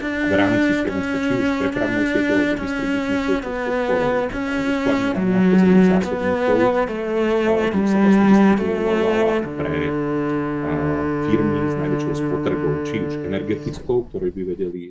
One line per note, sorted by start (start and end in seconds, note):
0.00 0.86 D4
0.88 1.73 C#4
1.73 2.57 D4
2.57 3.42 C#4
3.42 4.28 B3
4.32 5.15 C#4
5.15 6.00 F#3
6.03 6.87 B3
6.87 7.72 A3
7.72 8.57 G3
8.57 9.43 A3
9.44 13.73 D3